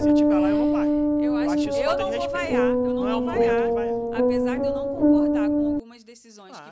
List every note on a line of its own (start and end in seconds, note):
0.00 1.64 D4
1.64 2.48 C#4
2.50 3.33 B3
3.35 4.16 A#3
4.16 4.56 B3
4.56 4.98 C#4
5.00 5.80 D4